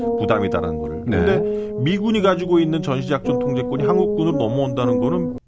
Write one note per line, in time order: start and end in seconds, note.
0.00 1.07 A#3
1.10 2.17 G#3
2.17 3.24 F#3
3.24 3.77 B3
3.77 4.30 G#3
4.30 4.82 C#4
4.82 5.35 B3